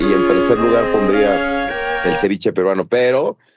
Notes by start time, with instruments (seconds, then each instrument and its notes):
0.00 cello C#4, viola F4, clarinet G#4, flute C#5
0.56 cello C4, viola G#4, flute D#5
1.11 cello C#4, clarinet C#5, flute F5
1.69 cello A#3, viola A#4, flute G5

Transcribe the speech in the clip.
y en tercer lugar pondría el ceviche peruano, pero